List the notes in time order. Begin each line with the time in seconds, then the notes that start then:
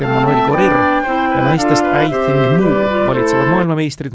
0.00 A3 C4 F5 A5
0.26 E5
0.49 B3 D4 D5 G5
1.02 C4 E4 C5
1.30 B4
1.56 D4 F4 A4 F5
1.82 B4
2.07 C4 G4 C5 E5
2.59 G3 B4 D5
2.89 F4
3.11 A3 E4 A4 C5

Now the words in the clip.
Emmanuel Guerrer ja naistest I Think Mu, valitsevad maailmameistrid